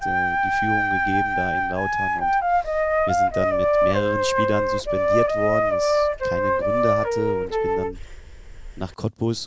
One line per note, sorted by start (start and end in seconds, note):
0.00 1.75 G5
1.75 2.19 G#5
2.20 2.41 G5
2.41 2.63 F5
2.64 3.08 D#5
3.08 3.30 F5
3.31 3.52 D#5
3.52 3.93 D5
3.93 4.82 C5
4.85 5.27 D5
5.27 5.71 D#5
5.71 6.15 D5
6.20 6.61 C5
6.61 7.04 D5
7.04 7.48 A#4
7.50 7.94 A4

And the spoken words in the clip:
die, die Führung gegeben da in Lautern und wir sind dann mit mehreren Spielern suspendiert worden, was keine Gründe hatte. Und ich bin dann nach Cottbus